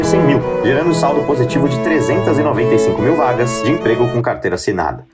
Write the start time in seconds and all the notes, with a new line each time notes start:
0.00 E3 G#3 B3 E4
0.40 D#3 F#3 B4
0.83 E3 G#3 E4
1.05 F#3 A3
1.27 G#3 B3
1.48 E3 G#3
1.64 A3 C#5
2.11 A2
2.54 A3 C#4 A4
2.95 G#3 B3 B4
3.37 A3 C#5
3.80 F#3 F#4 D#5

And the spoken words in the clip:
e 100 mil, gerando saldo positivo de 395 mil vagas de emprego com carteira assinada.